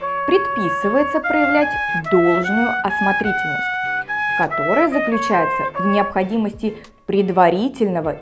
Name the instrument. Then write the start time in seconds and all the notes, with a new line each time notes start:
trumpet
0.00 C#5
1.23 F5
1.61 G#5
2.04 E5
2.43 F#5
2.88 G#5
3.23 F#5
4.06 G#5
4.49 E5
4.91 D#5
5.11 C#5
5.32 C5
5.74 C#5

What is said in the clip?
предписывается проявлять должную осмотрительность, которая заключается в необходимости предварительного